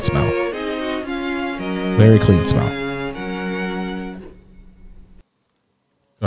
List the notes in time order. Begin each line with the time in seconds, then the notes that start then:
0.00 A#3 F4 A#4 C#5
0.52 C4 D#4 G#4 D#5
0.80 F#4
1.02 C#4 F4 F5
1.58 F#3 A#4 D#5
2.09 G#3 C4 G#4
2.60 C#3 C#4 F5
3.13 F#3 A#4 F#5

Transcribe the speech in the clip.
smell. Very clean smell. Go